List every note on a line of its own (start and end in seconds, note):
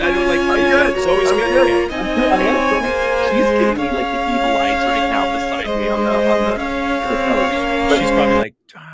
0.00 0.94 C#4
0.00 0.93 F4
0.00 1.88 C#5
0.00 0.94 G#5
0.93 1.90 A#3
0.93 1.40 F#4
0.93 1.89 A#5
1.44 1.89 F4
1.88 2.84 C4
1.88 2.83 D#4
1.88 2.35 D#5
1.88 3.77 G#5
2.37 2.82 C#5
2.82 3.30 A#3
2.82 7.49 G#4
2.82 3.75 C5
3.30 3.76 G#3
3.76 5.63 C#4
3.76 5.64 C#5
3.76 5.64 F5
5.64 6.55 G#3
5.64 6.58 C5
5.64 6.57 D#5
6.55 7.02 C#4
6.55 7.98 C#5
6.55 8.43 F5
7.04 7.51 C4
7.49 7.98 A#3
7.49 8.42 C#4
7.98 8.43 G#3
7.98 8.43 C5